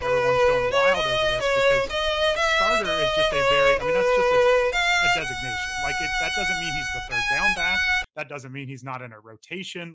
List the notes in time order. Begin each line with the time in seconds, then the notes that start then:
0.01 B4
0.71 C#5
0.94 D#5
1.39 C#5
1.89 D#5
2.36 E5
2.84 D#5
3.32 C#5
3.79 B4
4.72 F5
5.20 F#5
7.11 G#5
7.56 F#5